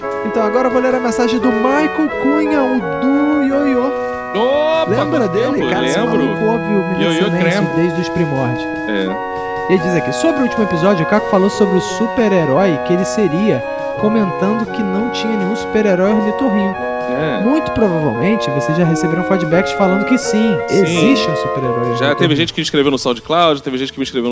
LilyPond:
<<
  \new Staff \with { instrumentName = "trumpet" } { \time 4/4 \tempo 4 = 86 cis''2 dis''4 e''8 gis''8 | fis''4 dis''2. | gis''1~ | gis''4 ais''4 gis''2 |
ais''2 gis''2~ | gis''4 fis''2 ais''4 | gis''2. fis''4 | f''4 fis''8 f''8 dis''4 cis''4 | }
  \new Staff \with { instrumentName = "horn" } { \time 4/4 gis'4 a'2 b'4 | cis''4 b'2.~ | b'1~ | b'4 ais'4 dis''4 cis''4~ |
cis''8 b'8 cis''8 ais'8 dis''4 cis''4~ | cis''8 b'8 ais'2 cis''4 | dis''2 d''4 ais'8 c''8 | cis''2 c''4 ais'4 | }
  \new Staff \with { instrumentName = "trombone" } { \time 4/4 e'2 fis'4 e'8 dis'8 | cis'4 fis'2. | e'1~ | e'4 fis'2 f'4 |
fis'2.~ fis'8 dis'8 | f'4 cis'2 fis'4~ | fis'4 f'8 dis'8 f'4 fis'4 | gis'4 ais'4 f'2 | }
  \new Staff \with { instrumentName = "tuba" } { \time 4/4 cis'8 b8 a4 gis8 fis8 gis4 | ais4 b2 b,4 | e2. e'4 | dis'4 cis'4 b2 |
ais8 gis8 fis4 b4 cis'4 | cis4 fis2 ais4 | b2 ais4 dis'4 | cis'8 c'16 b16 ais4 a4 ais4 | }
>>